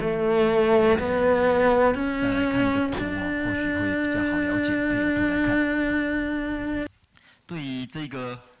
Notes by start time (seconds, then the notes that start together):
0.00 A3
0.99 B3
1.94 C#4
2.98 D4